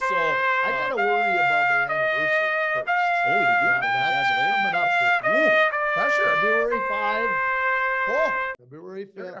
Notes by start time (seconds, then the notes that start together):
0.00 C5
0.97 F5
1.88 D#5
2.87 F5
3.81 G5
4.73 F5
5.23 D#5
5.71 D5
6.71 C5